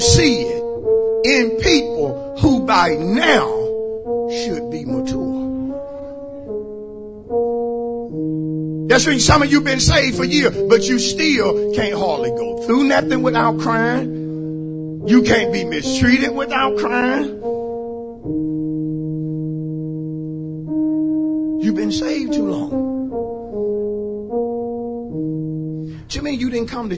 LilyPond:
\new Staff \with { instrumentName = "tuba" } { \time 4/4 \tempo 4 = 74 ais4 a4 ais8 cis'8 c'8 ais8 | a4 ais4 c'4 cis'4 | gis4 ais4 dis2~ | dis8 f8 g4 gis4 ais4 |
dis2~ dis8 gis8 ais8 c'8 | ais8 gis4 ais4 dis4.~ | dis4. dis'2 d'8 | c'8 ais8 gis4 ais4 dis4 | }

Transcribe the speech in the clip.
see it in people who by now should be mature. That's when some of you been saved for years, but you still can't hardly go through nothing without crying. You can't be mistreated without crying. You've been saved too long. Do you mean you didn't come to